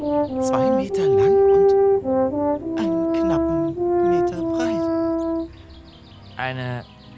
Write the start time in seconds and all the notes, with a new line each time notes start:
0.00 D4
0.28 C4
0.89 G4
2.02 C4
2.30 D4
2.61 E4
3.75 F4
4.32 E4